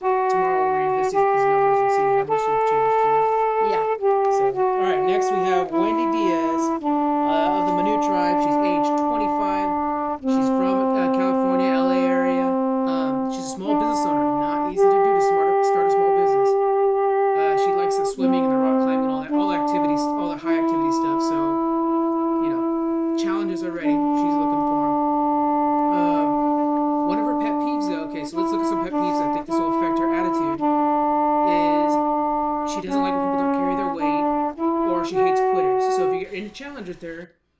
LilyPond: \new Staff \with { instrumentName = "saxophone" } { \time 4/4 \tempo 4 = 53 fis'4 g'4 a'4. g'8 | fis'4 e'4 d'2~ | d'4 c'2. | d'4 g'2. |
c'4 d'4 e'2~ | e'4 d'2.~ | d'4 e'8 d'8 e'4 d'4~ | d'4 cis'4 d'8 e'8 fis'4 | }